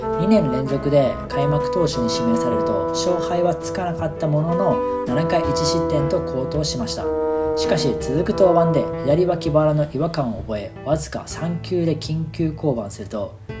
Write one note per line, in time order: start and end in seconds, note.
0.00 0.64 A3
0.64 1.27 G#3
1.29 1.90 B3
1.90 4.45 E3
4.46 5.07 B3
5.07 6.98 E3
6.99 8.27 D#3
8.29 9.57 E3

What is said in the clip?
2年連続で開幕投手に指名されると勝敗はつかなかったものの7回1失点と好投しました。しかし続く登板で左脇腹の違和感を覚えわずか3球で緊急降板すると